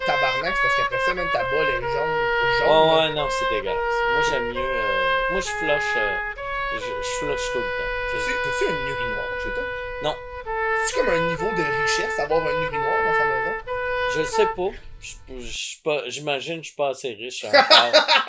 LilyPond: \new Staff \with { instrumentName = "oboe" } { \time 4/4 \tempo 4 = 132 c''4 cis''4 c''8 cis''8 c''4 | ais'2. c''4 | ais'2 c''2 | gis'2 cis''4 b'4~ |
b'1~ | b'2. a'4 | b'4 a'2 b'4 | a'2 b'4. a'8 | }